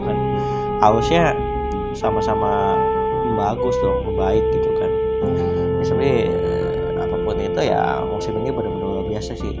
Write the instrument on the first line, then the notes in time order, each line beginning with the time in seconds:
horn
0.00 G#4
2.00 A4
3.56 B4
4.04 A4